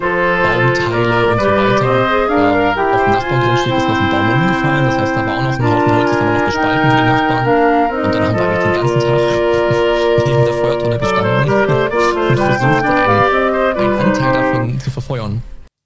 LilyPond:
<<
  \new Staff \with { instrumentName = "flute" } { \time 4/4 \tempo 4 = 131 c''2 d''2 | dis''4 f''4 g''4 gis''4 | g''1~ | g''16 a''4 gis''4 g''4.~ g''16~ |
g''16 f''4 dis''2 d''8.~ | d''1~ | d''2. g''4~ | g''8 f''8 dis''4 d''8 c''4. | }
  \new Staff \with { instrumentName = "oboe" } { \time 4/4 a'2 ais'4 b'4 | c''4 ais'4. c''4.~ | c''1~ | c''16 ais'2.~ ais'8.~ |
ais'2~ ais'16 a'4 ais'8.~ | ais'1 | d''8 c''8 ais'8 c''8 d''8 c''8 b'8 c''8 | d''4. c''8 b'4 g'4 | }
  \new Staff \with { instrumentName = "clarinet" } { \time 4/4 f'2. g'4~ | g'8 gis'4 ais'8 g'4 f'4 | e'1~ | e'16 f'2 dis'4.~ dis'16~ |
dis'16 d'4 dis'4 f'4.~ f'16~ | f'1 | a'4 g'4 f'4. dis'8 | d'8 g'4. f'8 dis'4. | }
  \new Staff \with { instrumentName = "bassoon" } { \time 4/4 f2 ais4 g4 | c'4 d'4 e'4 f'4 | c'1~ | c'16 d'2 dis'4.~ dis'16~ |
dis'16 ais4 c'4 f4 ais8.~ | ais1 | fis4 g8 a8 ais8 a8 g8 a8 | b4 c'4 g4 c4 | }
>>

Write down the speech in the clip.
Baumteile und so weiter. Ähm, auf dem Nachbargrundstück ist noch ein Baum umgefallen. Das heißt, da war auch noch ein Haufen Holz, das haben wir noch gespalten für die Nachbarn. Und dann haben wir eigentlich den ganzen Tag neben der Feuertonne gestanden und versucht, einen Anteil davon zu verfeuern.